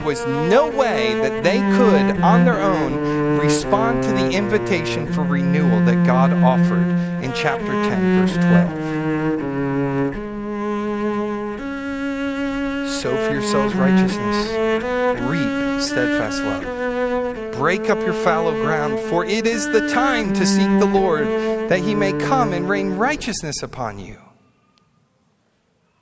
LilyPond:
\new Staff \with { instrumentName = "cello" } { \time 4/4 \tempo 4 = 83 ais4 a4 g4 f8 dis8 | d4 c4 ais,4 f4~ | f2 ais8 gis8 fis8 f8 | dis4 cis4 gis2 |
cis'2 a8 gis8 fis8 gis8 | a8 b8 cis'4 d'8 cis'8 b4 | a2. d'4 | g4 a4 d2 | }